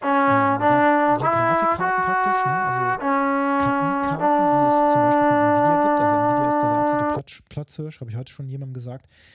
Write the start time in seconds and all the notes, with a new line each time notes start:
0.02 C#4
0.60 D4
1.22 E4
1.79 F#4
3.00 C#4
4.19 D4